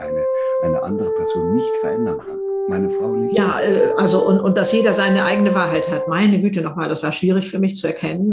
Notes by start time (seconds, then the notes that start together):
0.00 C5
0.87 A4
2.23 G4
3.55 A4
4.46 C5